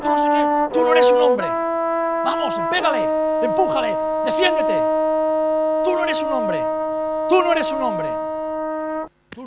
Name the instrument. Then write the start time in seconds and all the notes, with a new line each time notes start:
trombone
0.00 D4
0.70 B3
1.38 E4
2.79 D#4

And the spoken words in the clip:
tú no sé qué? Tú no eres un hombre. Vamos, pégale, empújale, defiéndete. Tú no eres un hombre. Tú no eres un hombre. Tú